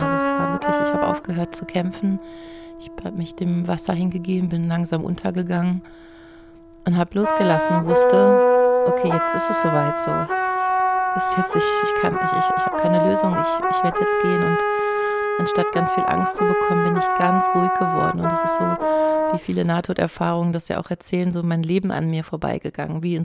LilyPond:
\new Staff \with { instrumentName = "trombone" } { \time 4/4 \tempo 4 = 99 cis'4 d'4 e'2~ | e'1~ | e'1 | dis'4 b2 e'4~ |
e'4 fis'2 gis'4 | fis'4 dis'4 e'8 fis'8 gis'4~ | gis'2 fis'4 gis'4 | fis'2 e'4 dis'4 | }